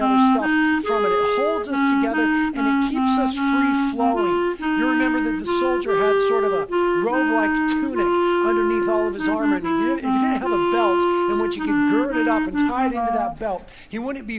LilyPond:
\new Staff \with { instrumentName = "clarinet" } { \time 4/4 \tempo 4 = 144 c'4 dis'4 gis'2 | cis'4 dis'4 cis'4 c'4 | cis'4. c'8 f'4 dis'4~ | dis'4 f'4 g'2 |
f'4 dis'2 f'4~ | f'2 dis'8 d'8 e'4 | c'4 f'2~ f'8. dis'16 | d'4 dis'4 d'8 c'8 ais4 | }